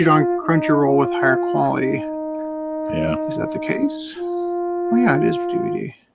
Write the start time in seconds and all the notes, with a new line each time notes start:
0.00 F4
0.41 D#4
0.81 F4
1.67 D#4
4.16 F4